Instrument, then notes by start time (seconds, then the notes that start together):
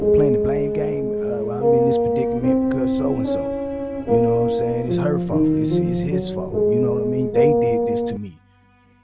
tuba
0.00 G#3
1.60 A#3
2.43 C4
3.24 C#4
4.07 A#3
4.88 F3
5.30 D#3
5.70 F3
6.09 F#3
6.53 G#3
7.33 A#3